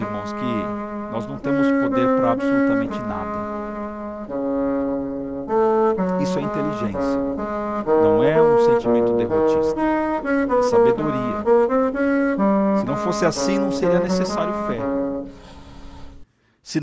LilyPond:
\new Staff \with { instrumentName = "bassoon" } { \time 4/4 \tempo 4 = 126 gis2. cis'4 | c'4 cis'4 gis2~ | gis4 cis2~ cis8 a8~ | a8 fis4 gis4 cis4 gis8~ |
gis8 dis4 ais4 ais,4 dis8~ | dis8 dis'4 cis'8 b8 ais8 gis4 | ais8 c'8 cis'4 g4 gis4 | cis4 f8 fis8 gis4 cis4 | }